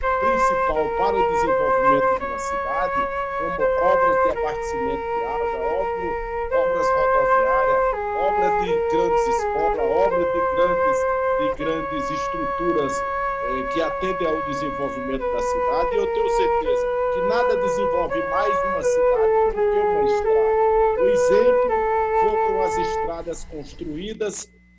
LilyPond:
\new Staff \with { instrumentName = "flute" } { \time 4/4 \tempo 4 = 83 c''4 ais'4 c''4 cis''4~ | cis''4 c''4 ais'2~ | ais'4 c''2 gis'4 | ais'4 gis'8 ais'8 c''2 |
cis''1~ | cis''4 b'4 ais'4 b'4~ | b'4 cis''4 b'8 a'8 gis'4 | a'4 b'4 a'2 | }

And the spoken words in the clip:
principal para o desenvolvimento de uma cidade, como obras de abastecimento de água, obras, rodoviárias, obras de grandes escolas, obras de grandes de grandes estruturas eh, que atendem ao desenvolvimento da cidade, e eu tenho certeza que nada desenvolve mais uma cidade do que uma estrada. O exemplo foram as estradas construídas